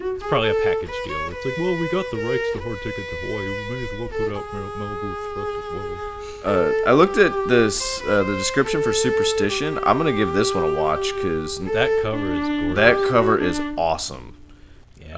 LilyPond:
\new Staff \with { instrumentName = "viola" } { \time 4/4 \tempo 4 = 139 fis'8 gis'8 a'4 b'8 cis''8 b'4~ | b'4 ais'4 b'2~ | b'4. a'8 gis'2~ | gis'2. a'4 |
g'2 c''8 b'8 c''4 | a'2 g'2~ | g'2. a'4 | d'4. g'4 fis'8 d'4 | }